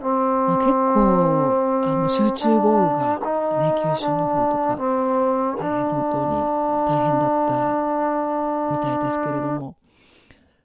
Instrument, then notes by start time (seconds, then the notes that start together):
trombone
0.00 C4
2.39 D4
3.24 D#4
4.00 D4
4.77 C4
5.61 D4